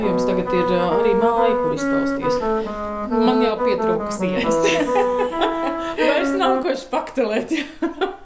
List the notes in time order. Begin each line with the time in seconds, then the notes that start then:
0.00 B2
0.44 B3
0.89 A#3
1.35 B3
1.75 C#4
2.21 B3
2.40 A3
2.64 G#3
3.09 A3
3.57 B3
3.77 A3
3.97 G#3
4.18 F#3
4.41 E3
4.84 B3
5.30 E4
5.98 D#4
6.16 C#4
6.41 C4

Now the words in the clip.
Jums tagad ir eh, arī māja, kur izpausties. Man jau pietrūka sienas. Vairs nav ko špaktelēt.